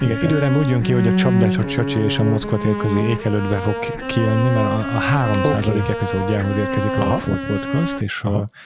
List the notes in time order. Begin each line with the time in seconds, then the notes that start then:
0.00 C#4
0.81 F#3
1.63 C#3
2.41 G#3
3.19 A#3
4.00 C4
4.80 C#4
5.20 C4
5.59 A#3
6.41 C4
7.21 C#4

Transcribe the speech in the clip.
Igen, Péter? időre úgy jön ki, hogy a Csapdás, a Csacsi és a Moszkva tér közé ékelődve fog kijönni, mert a, a 300. Okay. epizódjához érkezik a Aha. Podcast, és Aha.